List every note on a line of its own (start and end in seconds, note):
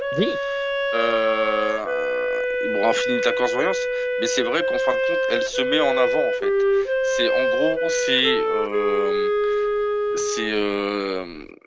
0.00 1.82 C#5
1.85 4.57 B4
4.57 5.48 C5
5.52 6.40 B4
6.40 6.84 G4
6.84 7.75 C5
7.75 8.20 B4
8.21 8.67 A4
8.69 10.51 G#4